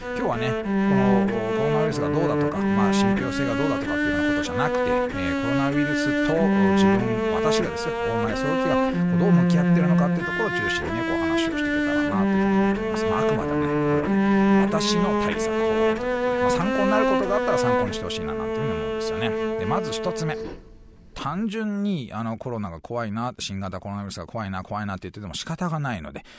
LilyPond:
\new Staff \with { instrumentName = "cello" } { \time 4/4 \tempo 4 = 94 b8 a8 g4 a4 d4 | g4 cis'4 d'4 b4 | cis'4 d'4 g4 a4 | ais4 c'4 f2 |
f'4 e'4 d'4 g4 | a4 d4 g4 gis4 | a4 b4 c'4 b4 | a1 | }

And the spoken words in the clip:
今日はね、このコロナウイルスがどうだとか、まあ、信憑性がどうだとかっていうふうなことじゃなくて、え、コロナウイルスと自分、私がですよ、大前早期がこうどう向き合ってるのかっていうところを中心にね、こう話をしていけたらな、というふうに思っております。まあ、あくまでもね、これはね、私の対策方法ということで、まあ、参考になることがあったら参考にしてほしいな、なんていうふうに思うんですよね。で、まず一つ目。単純にあのコロナが怖いな、新型コロナウイルスが怖いな、怖いなって言ってても仕方がないので、